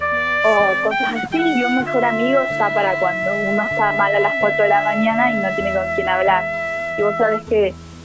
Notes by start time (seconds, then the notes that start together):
0.00 D5
0.90 G5
1.15 F#5
1.31 G5
1.38 F#5
1.86 E5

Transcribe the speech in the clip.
o cosas así. Y un mejor amigo está para cuando uno está mal a las 4 de la mañana y no tiene con quién hablar. Y vos sabés que